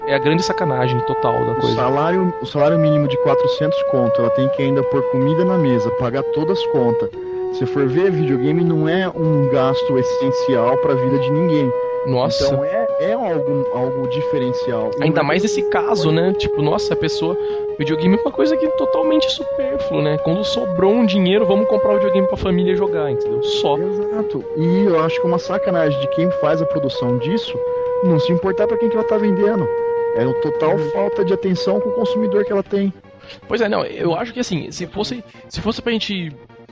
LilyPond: \new Staff \with { instrumentName = "horn" } { \time 4/4 \tempo 4 = 59 a'2~ a'8 d''8 b'8 cis''8~ | cis''8 b'4. ais'4 fis'4~ | fis'4 b'2. | cis''4 b'2 gis'4~ |
gis'4. ais'8 c''4 cis''4~ | cis''4 c''4 gis'2 | ais'8 b'8 cis''4. b'16 ais'16 b'4 | ais'2. b'4 | }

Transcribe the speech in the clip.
É a grande sacanagem total da O coisa. salário, o salário mínimo de 400 conto, ela tem que ainda pôr comida na mesa, pagar todas as contas. Se for ver, videogame não é um gasto essencial pra vida de ninguém. Nossa. Então é, é algo, algo diferencial. Ainda é mais nesse que caso, pode- né? Tipo, nossa, a pessoa. Videogame é uma coisa que é totalmente supérfluo, né? Quando sobrou um dinheiro, vamos comprar o videogame pra família jogar, entendeu? Só. Exato. E eu acho que é uma sacanagem de quem faz a produção disso não se importar pra quem que ela tá vendendo. É o total Uhum. falta de atenção com o consumidor que ela tem. Pois é, não, eu acho que assim, se fosse, se fosse pra gente